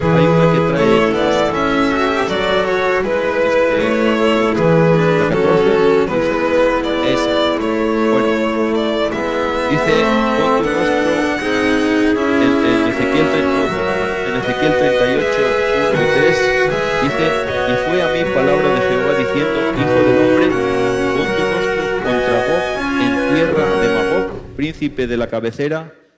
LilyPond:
<<
  \new Staff \with { instrumentName = "violin" } { \time 4/4 \tempo 4 = 79 b'4 cis''8 d''8 e''4 d''8 cis''8 | b'4 cis''4 b'4 a'4 | b'4 d''4 cis''4. d''8 | e''2 fis''2 |
e''2. dis''4 | e''4 fis''4 e''4 dis''4 | cis''2 b'4 fis''4~ | fis''4 gis''2 fis''4 | }
  \new Staff \with { instrumentName = "clarinet" } { \time 4/4 gis'4 a'2. | b'4. a'8 gis'4 fis'4 | e'1~ | e'4 a'2 gis'4~ |
gis'4 fis'4 ais'4 b'4~ | b'2~ b'8 cis''4 b'8~ | b'4 ais'4 fis'2 | ais'4 dis''4 cis''8 b'8 ais'4 | }
  \new Staff \with { instrumentName = "cello" } { \time 4/4 e'2~ e'8 fis'16 g'16 fis'4 | e'2~ e'8 d'8 cis'4 | b2 a2 | b4 c'4 d'4 dis'4 |
e'4 cis'4 fis'2 | gis'4 fis'4 gis'8 fis'4.~ | fis'4. e'8 dis'4 cis'4 | fis'2 f'4 cis'4 | }
  \new Staff \with { instrumentName = "double bass" } { \time 4/4 e4 a8 b8 cis'4 fis4 | gis4 a4 e4 fis4 | gis2 a2 | gis4 a4 b4 c'4 |
cis'4 ais4 fis4 b4 | gis4 dis4 gis8 ais8 b4 | fis2 b,4 ais4 | fis4 b4 cis'4 fis4 | }
>>